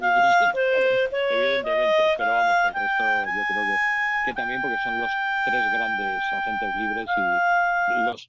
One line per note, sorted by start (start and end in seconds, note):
0.00 0.54 F5
0.54 1.08 C5
1.11 1.63 C#5
1.63 2.17 D#5
2.18 2.72 F5
2.72 3.25 G5
3.25 4.33 G#5
4.35 7.05 G5
7.06 8.13 F5